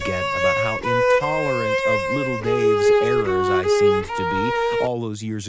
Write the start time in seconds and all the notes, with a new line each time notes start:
0.00 C#5
0.83 B4
1.20 C5
2.44 G#4
3.25 F#4
3.63 G#4
4.08 A#4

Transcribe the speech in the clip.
get, about how intolerant of little Dave's errors I seemed to be all those years